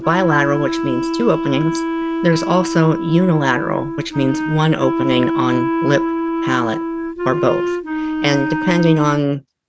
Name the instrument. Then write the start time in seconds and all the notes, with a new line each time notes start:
clarinet
0.00 E4
4.09 D#4
4.77 E4
7.15 F4
7.83 D#4